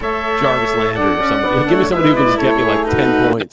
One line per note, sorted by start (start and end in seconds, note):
0.00 0.97 A3
0.00 1.43 A4
0.00 0.95 C#5
0.00 0.94 E5
0.94 1.18 D4
0.94 1.66 D5
0.94 1.89 F#5
1.18 1.42 C#4
1.43 1.66 B3
1.43 1.90 D4
1.66 1.89 A3
1.66 1.93 C#5
1.90 2.38 G#3
1.90 2.83 E4
1.90 2.36 B4
1.90 2.14 E5
2.15 2.38 D5
2.36 3.33 A3
2.36 2.60 A4
2.36 2.85 C#5
2.62 2.86 G#4
2.83 3.31 D#4
2.83 3.33 F#4
2.83 3.33 B4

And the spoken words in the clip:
Jarvis Landry or somebody. You know, give me somebody who can just get me like 10 points.